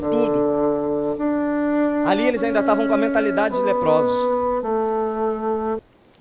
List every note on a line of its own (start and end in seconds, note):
0.00 1.15 D3
1.17 2.33 D4
2.34 3.49 C#4
3.49 4.62 B3
4.62 5.77 A3